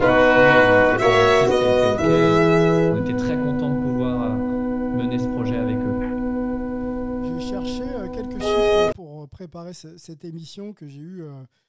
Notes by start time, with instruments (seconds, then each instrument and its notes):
0.00 tuba B3, horn D#4, oboe F#4, violin B4
0.97 tuba A#3, horn F#4, oboe C#5, violin E5
1.48 tuba B3, oboe B4, violin D#5
1.98 tuba E3, horn G#4, violin E5
2.96 tuba B3, horn D#4, violin F#5
8.40 horn G#4, violin D#5